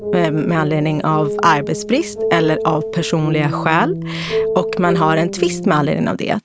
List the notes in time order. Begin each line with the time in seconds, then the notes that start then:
0.00 G#3
0.56 F#3
1.09 G#3
2.16 A3
3.20 E3
4.29 A3
4.83 G3
5.36 F3